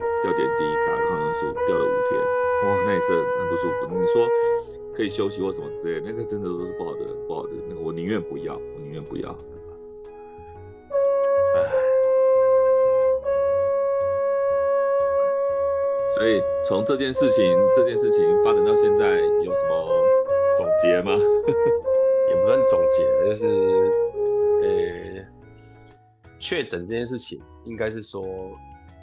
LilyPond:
\new Staff \with { instrumentName = "horn" } { \time 4/4 \tempo 4 = 77 ais'2 b'2~ | b'4 ais'4 gis'2~ | gis'1~ | gis'2 cis''4 c''4~ |
c''4 cis''2.~ | cis''2 c''4 gis'4~ | gis'4 cis''8 c''8 cis''8 dis''8 gis'8 ais'8 | c''2 ais'4 gis'4 | }